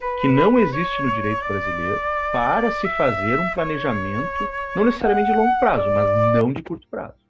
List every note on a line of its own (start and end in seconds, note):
0.00 0.71 B4
0.71 1.41 C#5
1.41 2.83 D5
2.83 3.55 E5
3.56 4.99 C#5
5.00 5.71 F#5
5.75 6.41 D5